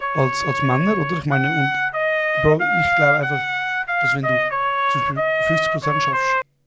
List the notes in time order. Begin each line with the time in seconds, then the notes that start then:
0.00 C#5
1.30 F#5
1.92 D#5
2.59 F5
3.22 F#5
3.87 F5
4.22 D#5
4.50 C#5
5.16 D#5
5.82 C#5
6.13 C5